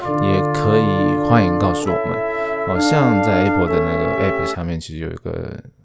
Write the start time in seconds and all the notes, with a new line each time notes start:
0.00 D3 F4 A4 D5
0.95 D4
1.83 C#4 E4 E5
2.74 D4 F5
3.66 A3 C#4 E5
4.12 G4